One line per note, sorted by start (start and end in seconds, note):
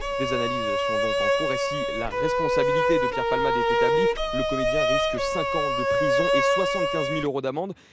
0.00 2.07 C#5
2.11 3.11 B4
3.11 4.15 A#4
4.16 5.17 D#5
5.17 7.24 C#5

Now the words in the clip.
Des analyses sont donc en cours. Et si la responsabilité de Pierre Palmade est établie, le comédien risque 5 ans de prison et 75 000 euros d'amende.